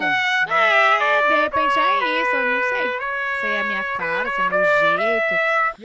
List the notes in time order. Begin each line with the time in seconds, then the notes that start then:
0.00 F#5
0.49 E5
0.99 D5
1.52 C#5
2.00 B4
2.99 C#5
4.00 B4
4.24 C#5
4.51 D5
4.97 E5